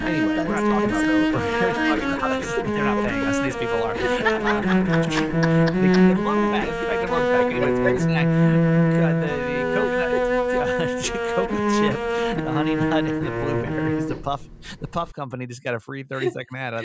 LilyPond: \new Staff \with { instrumentName = "cello" } { \time 4/4 \tempo 4 = 136 dis'4 gis4 dis'4 ais4 | dis'8 cis'8 c'8 ais8 gis4 cis'4 | ais4 b8 a8 gis8 fis8 e8 dis8 | e4 fis4 gis4 ais4 |
b4 b,4 e2~ | e4 b2.~ | b4 ais4 gis4 ais4 | dis2 ais,4 dis4 | }